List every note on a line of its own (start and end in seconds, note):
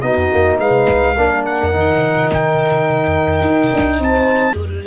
0.00 0.30 B3
0.00 1.15 D#4
0.00 0.59 F#4
0.00 0.57 D#5
0.32 0.59 A#3
0.59 1.15 G#3
0.59 1.16 B4
0.59 1.44 F5
1.16 1.73 A#3
1.16 1.72 D4
1.16 3.99 A#4
1.45 2.30 F#5
1.72 3.40 D#3
1.72 4.53 D#4
2.32 4.02 G5
3.40 3.69 D#4
3.72 3.99 D4
3.99 4.53 C4
3.99 4.53 C5
3.99 4.53 A5